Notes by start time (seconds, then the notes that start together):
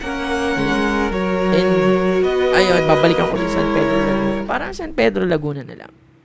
0.00 A#3 C#4 A#4 F#5
0.56 G#3
1.10 F#3 F#4 C#5
2.21 B3 B4 D#5
2.80 A#3
3.34 G#3 E4 A#4 C#5
3.88 G3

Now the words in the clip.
Okay? And, ayun, babalikan ko si San Pedro Laguna. Para San Pedro Laguna na lang.